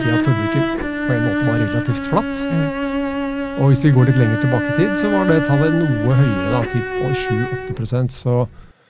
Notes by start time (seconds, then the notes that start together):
0.00 D#4
0.24 E4
0.81 D4
1.86 C#4
3.98 D4
6.09 C#4
6.65 F#4